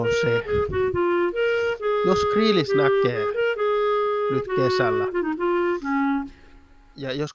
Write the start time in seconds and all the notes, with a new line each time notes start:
0.00 A#4
0.45 G#4
0.70 F#4
0.92 F4
1.32 A#4
1.79 G#4
2.65 G4
3.11 G#4
3.34 A#4
3.56 G#4
4.45 F#4
5.11 F4
5.22 D#4
5.37 F4
5.79 C#4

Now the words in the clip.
on se, jos Kriilis näkee nyt kesällä, ja jos